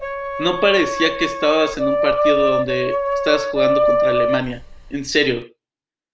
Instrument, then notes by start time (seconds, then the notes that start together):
flute
0.00 C#5
1.77 D5
2.66 C#5
3.54 D5